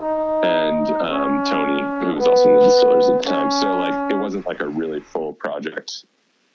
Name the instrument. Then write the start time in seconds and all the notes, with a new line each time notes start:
trombone
0.00 D#4
1.09 C#4
2.18 B3
3.23 C#4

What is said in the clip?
and um, Tony, who was also in the Distillers at the time. So, like, it wasn't like a really full project